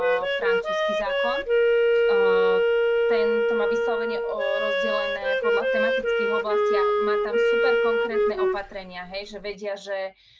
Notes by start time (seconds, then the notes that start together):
0.00 B4
0.21 C#5
0.42 A#4
0.63 D#5
1.05 C#5
1.46 A#4
4.37 C#5
5.22 C5
5.41 A#4
5.61 C5
6.03 A#4
6.46 G#4
7.29 A#4
8.11 G#4
8.34 F#4